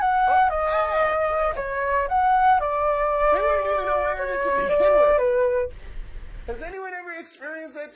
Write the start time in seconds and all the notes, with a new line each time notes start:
0.00 F#5
0.49 D#5
1.55 C#5
2.08 F#5
2.59 D5
4.16 C#5
4.69 D5
5.18 B4